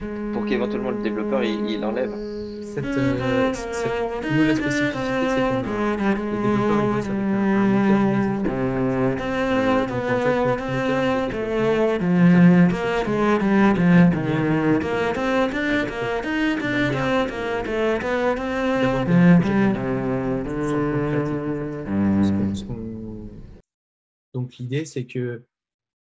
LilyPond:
\new Staff \with { instrumentName = "cello" } { \time 4/4 \tempo 4 = 85 gis1 | cis'8 c'8 ais4 dis'8 d'8 c'4 | gis8 g16 gis4~ gis16 g2 | c4 c'4 b4 c'4 |
a4 f4 ais8 gis8 g8 f8 | dis4 ais8 c'8 d'8 ais8 dis'8 d'8 | c'8 ais8 a8 b8 c'4 f8 g8 | c4 d2 g,4 | }